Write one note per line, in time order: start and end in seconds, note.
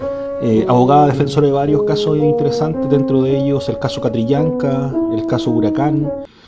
0.00 0.53 C#4
0.55 1.10 F#3
1.12 1.66 C#3
1.66 2.18 G#3
2.18 2.73 A#3
2.73 3.28 C4
3.29 4.34 C#4
4.34 4.89 B3
4.92 5.44 E4
5.44 5.99 D#4
6.03 6.25 C#4